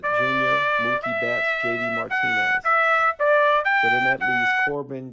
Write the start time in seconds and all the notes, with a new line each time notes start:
0.03 D5
1.02 E5
2.09 F#5
2.63 E5
3.19 D5
3.64 G5
4.20 F#5